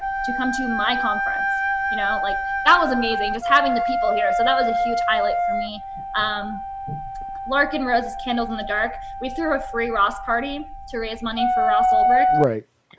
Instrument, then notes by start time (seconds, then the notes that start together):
flute
0.00 G5
3.40 F5
5.67 G5
11.33 F#5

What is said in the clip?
to come to my conference. You know, like that was amazing just having the people here. So that was a huge highlight for me. Um, Larken Rose's Candles in the Dark. We threw a free Ross party to raise money for Ross Ulbricht. Right.